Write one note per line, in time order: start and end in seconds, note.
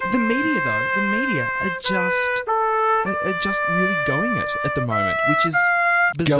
0.00 1.83 C5
1.84 2.45 B4
2.47 3.05 A4
3.05 4.88 D5
4.90 5.51 E5
5.52 6.13 F5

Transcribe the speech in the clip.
The media, though, the media are just are, just really going it at the moment, which is bizarre.